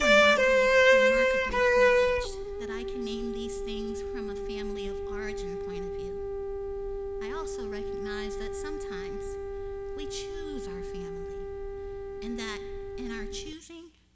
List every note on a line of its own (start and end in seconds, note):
0.00 0.36 D5
0.36 1.49 C5
1.51 2.24 B4
2.24 13.49 G4